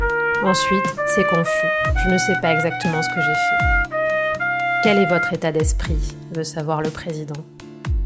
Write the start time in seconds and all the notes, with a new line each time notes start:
0.00 A#4
0.45 C5
0.97 D5
1.44 D#5
1.94 F#5
2.43 F5
2.69 F#5
2.81 G#5
2.93 F#5
3.16 F5
3.91 D#5
4.39 F5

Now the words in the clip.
Ensuite, c'est confus. Je ne sais pas exactement ce que j'ai fait. Quel est votre état d'esprit? veut savoir le président.